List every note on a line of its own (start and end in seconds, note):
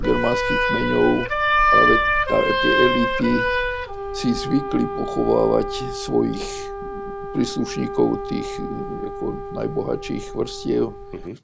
0.03 1.29 B4
1.29 2.26 D5
2.26 3.22 C5
3.22 3.87 B4
3.87 11.27 G4